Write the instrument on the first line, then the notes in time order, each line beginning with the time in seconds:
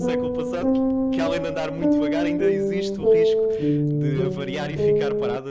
tuba
0.00 B3
0.61 C4
1.20 C#4
1.81 D4
2.38 G3
3.02 A3
3.59 D3
4.15 F#3
4.76 G#3